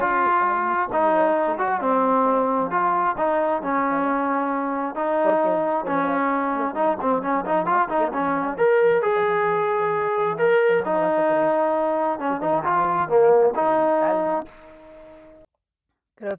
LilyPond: \new Staff \with { instrumentName = "trombone" } { \time 4/4 \tempo 4 = 133 f'2 dis'4. fis'8 | c'2 f'4 dis'4 | cis'2. dis'4~ | dis'4 cis'2 dis'8 c'8 |
cis'8 dis'8 f'8 dis'8 cis'4 ais'4 | gis'2. ais'4 | dis'2. cis'8 dis'8 | f'4 ais4 dis'2 | }